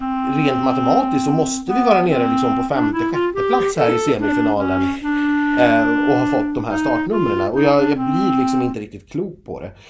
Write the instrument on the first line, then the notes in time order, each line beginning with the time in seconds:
clarinet
0.00 C4
1.66 B3
2.08 C4
2.72 D4
2.92 E4
3.12 F4
3.33 G4
3.75 A4
4.17 D4
4.55 C#4
5.01 D4
6.67 D#4
7.09 F4
7.51 D#4
7.74 D4
7.94 C4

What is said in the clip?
rent matematiskt så måste vi vara nere liksom på femte, sjätte plats här i semifinalen eh, och har fått de här startnumren. Och jag, jag blir liksom inte riktigt klok på det.